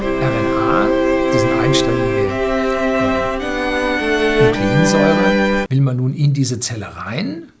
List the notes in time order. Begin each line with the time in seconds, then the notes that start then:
0.00 C3 E4 G4 C5
2.25 C4 E5
3.39 B3 D4 F#5
3.99 A3 A4
4.52 G3 B4 G5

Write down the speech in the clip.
RNA, das ist einsträngige äh, Nukleinsäure, will man nun in diese Zelle rein.